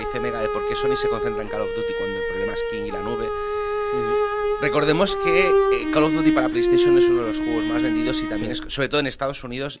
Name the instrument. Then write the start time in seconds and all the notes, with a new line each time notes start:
viola
0.00 G#4
1.47 A#4
2.89 G#4
5.07 G4
5.80 D#4
6.54 F4
7.21 D#4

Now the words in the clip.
dice Mega de por qué Sony se concentra en Call of Duty cuando el problema es King y la nube, recordemos que eh, Call of Duty para PlayStation es uno de los juegos más vendidos y también es, sobre todo en Estados Unidos,